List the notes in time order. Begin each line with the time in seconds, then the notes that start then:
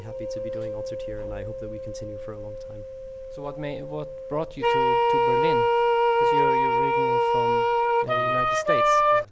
0.00 C5
4.60 A#4
8.07 D#5
8.64 D5